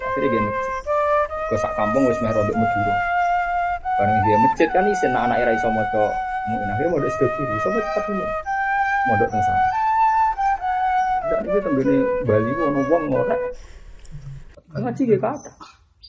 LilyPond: \new Staff \with { instrumentName = "flute" } { \time 4/4 \tempo 4 = 142 c''2 d''4 dis''4~ | dis''2 f''2~ | f''4 fis''4 a''8. gis''16 fis''4~ | fis''1~ |
fis''8 dis''2.~ dis''8 | g''2 fis''4 a''4~ | a''8 g''8 fis''4. e''8 d''8 cis''8 | b'4 cis''2 b'4 | }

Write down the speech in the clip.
Akhirnya dia masjid. Kau sak kampung wis meh rodok Madura. Barang dia masjid kan isin anak anak iso maca Mu'in. Akhirnya modok sedo kiri. Iso Fathul Mu'in. Modok teng sana. Tidak nih tenggene Bali wono wong ngorek. Ngaji gak kata.